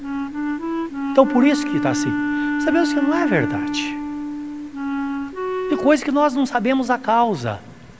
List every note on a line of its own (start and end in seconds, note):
0.00 0.29 C#4
0.30 0.58 D4
0.58 0.88 E4
0.89 1.18 C#4
1.19 4.71 D4
4.71 5.30 C#4
5.32 5.90 F#4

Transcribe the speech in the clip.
Então por isso que está assim. Sabemos que não é verdade. E coisas que nós não sabemos a causa.